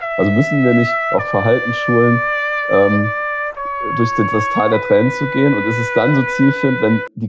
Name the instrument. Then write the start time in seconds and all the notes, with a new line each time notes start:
trumpet
0.00 E5
1.17 D5
3.55 C#5
4.72 B4